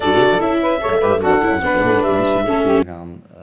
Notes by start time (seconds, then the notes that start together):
0.00 D4 F#4 A4 D5
0.39 C#4 E4 E5
0.61 B4
0.80 A3 A4 C#5
0.99 G4 B4
1.20 D4 F#4 A4 F#5
1.41 C#4 E4
1.61 B3 D4 B4
1.83 A3
2.02 G3 E5
2.45 A3 C#4 A4
2.63 G4